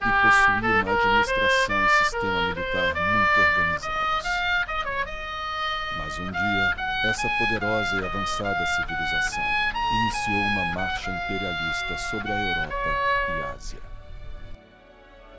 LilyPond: \new Staff \with { instrumentName = "oboe" } { \time 4/4 \tempo 4 = 142 g'4. a'8 ais'4 c''4 | d''4 ais'4 c''4 d''4~ | d''4 dis''4 f''4 dis''8 cis''8 | dis''2. f''4 |
fis''4 gis''4 f''4 dis''4 | f''4 fis''4 gis''4 ais''4 | gis''4. fis''8 f''2~ | f''4 fis''4 cis''2 | }